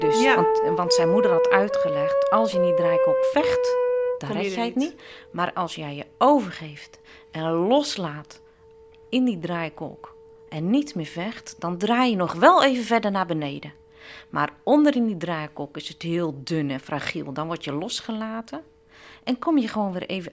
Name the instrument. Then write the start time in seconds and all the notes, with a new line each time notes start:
horn
0.00 A4
0.84 B4
1.67 C#5
2.51 C5
3.38 B4
4.22 A4